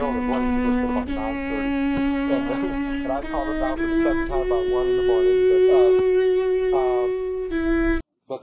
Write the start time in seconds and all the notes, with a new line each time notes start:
0.00 B3
1.07 C#4
3.22 D#4
3.76 E4
4.30 F#4
7.50 E4